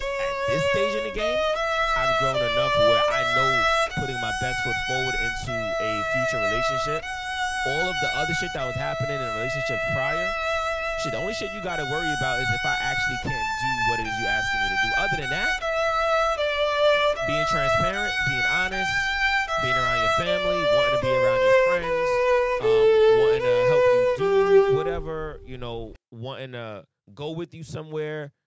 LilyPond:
\new Staff \with { instrumentName = "violin" } { \time 4/4 \tempo 4 = 77 cis''4. dis''8 e''4 d''4 | e''4 fis''2 e''4~ | e''4 fis''2 e''4~ | e''2. fis''4~ |
fis''4 a''4 g''4. fis''8 | e''4 d''4 e''4 fis''4 | g''4 e''4 d''4 c''4 | b'4 a'4 b'4 g'4 | }